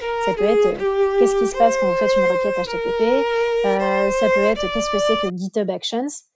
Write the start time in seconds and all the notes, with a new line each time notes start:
0.00 A#4
0.37 G#4
0.79 G4
1.53 C5
2.66 A#4
3.79 C5
4.55 D5